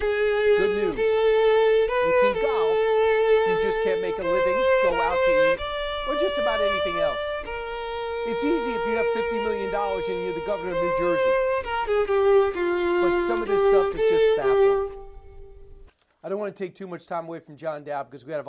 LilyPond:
\new Staff \with { instrumentName = "violin" } { \time 4/4 \tempo 4 = 129 gis'2 a'2 | b'4 a'2.~ | a'4 c''4. ais'8 c''4 | d''1 |
ais'1~ | ais'2. c''4~ | c''4 ais'8 gis'8 g'4 f'4~ | f'4 g'4 a'4 g'4 | }